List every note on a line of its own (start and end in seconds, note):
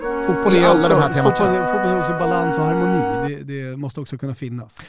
0.00 1.09 A#3
0.00 1.12 C#4
0.00 3.28 F#4
0.00 1.09 C#5
1.10 2.19 B3
1.10 2.21 B3
1.10 2.18 D#5
2.18 3.28 A#3
2.18 3.28 C#4
2.18 3.27 F#5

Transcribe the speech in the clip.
Fotboll I är alla också, de här tre matcherna. fotboll, fotboll är också balans och harmoni. Det, det måste också kunna finnas.